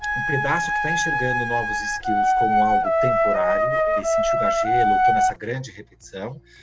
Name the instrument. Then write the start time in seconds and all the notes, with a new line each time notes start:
flute
0.00 G#5
2.02 F#5
2.84 E5
3.33 D#5
4.02 E5
4.64 F#5